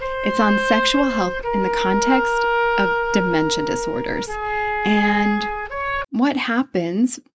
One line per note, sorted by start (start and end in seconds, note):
0.00 1.43 C5
1.43 4.27 A#4
4.27 5.69 G#4
5.69 6.05 C#5